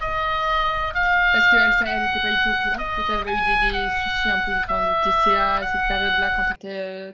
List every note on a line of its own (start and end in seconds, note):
0.00 0.94 D#5
0.94 1.85 F5
1.85 2.77 F#5
2.77 3.24 D#5
3.26 3.72 G#5
3.72 4.66 F#5
4.67 5.60 E5
5.60 6.54 F#5